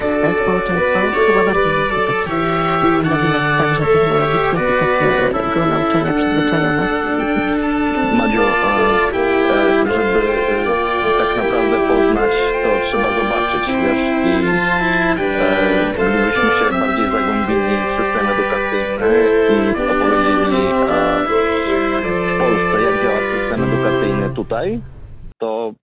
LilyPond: <<
  \new Staff \with { instrumentName = "oboe" } { \time 4/4 \tempo 4 = 79 d''2. e''4 | fis''4 e''4 d''4 e''4 | fis''4. g''8 a''2 | g''4 f''8 g''2~ g''8 |
f''8 g''2~ g''8 a''4 | g''4 f''4 e''4 d''4~ | d''4 c''4 d''4 e''4~ | e''4 d''2 c''4 | }
  \new Staff \with { instrumentName = "viola" } { \time 4/4 a'4 b'8 cis''8 d''4 cis''4 | d''4 cis''4 b'4 a'4~ | a'2. d''4 | g'4 c''4 d''4 g'4 |
c''4 d''4 c''2 | b'4 c''8 d''8 e''8 c''4. | b'4 a'4 g'2 | c''2 b'4 g'4 | }
  \new Staff \with { instrumentName = "cello" } { \time 4/4 fis'2 b'8 a'8 g'4 | a'4. g'8 fis'4 e'4 | d'2. f'4 | e'4 f'2 e'4 |
f'2 e'4 f'8 e'8 | d'4 a'4 g'2~ | g'4 e'4 d'4 c'8 d'8 | e'4 a'4 g'8 f'8 e'4 | }
  \new Staff \with { instrumentName = "tuba" } { \time 4/4 d'8 cis'8 b8 a8 g8 fis8 e4 | d4 a4 b4 cis'4 | d'2~ d'8 c'8 ais8 a8 | ais8 g8 a4 ais8 a8 ais8 g8 |
a4 ais4 c'4 f4 | g4 a8 b8 c'4 g4~ | g4 a4 b4 c'8 b8 | a8 g8 f4 g4 c4 | }
>>